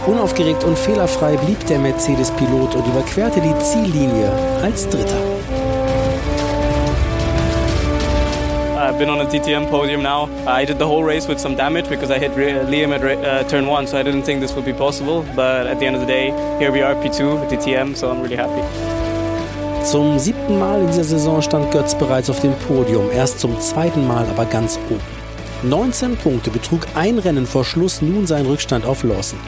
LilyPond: \new Staff \with { instrumentName = "horn" } { \time 4/4 \tempo 4 = 77 c'2 e'2 | d'4 c'4 g4 c'4 | d'4 e'4 d'2~ | d'4 cis'2.~ |
cis'1 | d'2. e'8 d'8 | e'4 d'4 cis'4 d'4~ | d'8 cis'8 b4 e'2 | }